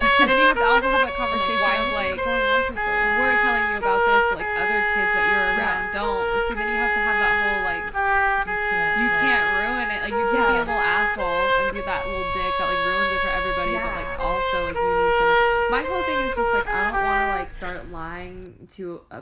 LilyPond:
\new Staff \with { instrumentName = "oboe" } { \time 4/4 \tempo 4 = 110 cis''8 c''8 ais'8 c''8 cis''2 | c''4 gis'2 ais'4 | gis'2. ais'4 | gis'2~ gis'8 g'4 gis'8~ |
gis'2~ gis'8 ais'4 gis'8~ | gis'8 c''4 cis''2~ cis''8~ | cis''2 c''4 ais'4~ | ais'4 c''4 ais'8 gis'8 g'4 | }